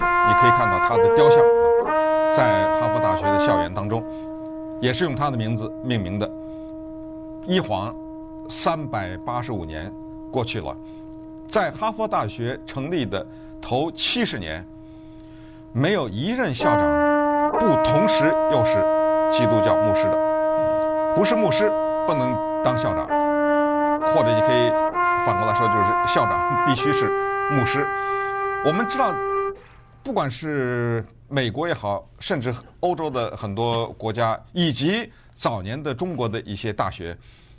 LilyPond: \new Staff \with { instrumentName = "trombone" } { \time 4/4 \tempo 4 = 65 f'4 ais4 dis'4. d'8 | dis'1~ | dis'1~ | dis'1~ |
dis'2 d'4 dis'4~ | dis'1~ | dis'4 d'4 dis'4 f'4~ | f'4 g'2. | }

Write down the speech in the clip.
你可以看到他的雕像啊，在哈佛大学的校园当中，也是用他的名字命名的。一晃三百八十五年过去了。在哈佛大学成立的头七十年，没有一任校长不同时又是基督教牧师的。不是牧师不能当校长，或者你可以反过来说，就是校长必须是牧师。我们知道，不管是美国也好，甚至欧洲的很多国家，以及早年的中国的一些大学，